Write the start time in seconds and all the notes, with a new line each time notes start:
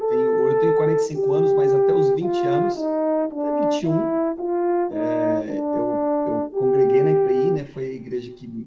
0.00 A4
1.14 G4
2.21 F4
2.75 D#4
3.30 D4
3.82 E4
4.37 F4
4.90 D#4
5.47 D4
6.52 G4